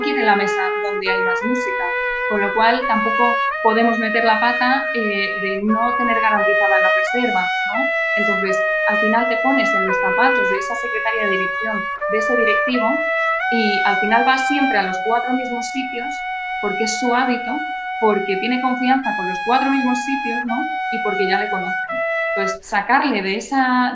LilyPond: \new Staff \with { instrumentName = "trumpet" } { \time 4/4 \tempo 4 = 85 gis'4. ais'8 b'2 | cis''4 dis''2. | cis''4 dis''4 fis''4 e''4 | dis''4 e''4 b'4 cis''4~ |
cis''4 d''4 e''4 fis''4 | g''4 fis''2.~ | fis''2. gis''4~ | gis''4 fis''2 e''4 | }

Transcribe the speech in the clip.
quiere la mesa donde hay más música, con lo cual tampoco podemos meter la pata eh, de no tener garantizada la reserva, ¿no? Entonces, al final te pones en los zapatos de esa secretaria de dirección, de ese directivo, y al final va siempre a los cuatro mismos sitios porque es su hábito, porque tiene confianza con los cuatro mismos sitios, ¿no? Y porque ya le conocen. Entonces, sacarle de, esa,